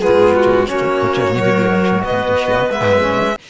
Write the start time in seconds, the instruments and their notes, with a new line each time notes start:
0.00 cello G#3, trombone B3, clarinet F4, violin G#4
0.35 violin F#4
0.66 cello A#3, trombone C#4, clarinet F#4, violin C#5
1.33 cello F#3, trombone F#4, clarinet A#4
2.03 cello B3, clarinet B4, violin D#5
2.69 cello G#3, trombone B3, violin E5
3.01 trombone C#4